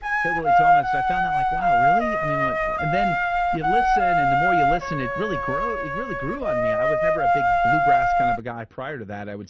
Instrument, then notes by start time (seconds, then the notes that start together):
flute
0.02 G#5
0.43 F5
0.81 F#5
1.61 F5
2.00 D#5
2.78 F5
3.61 F#5
3.99 F5
4.79 C#5
6.40 D#5
7.17 F5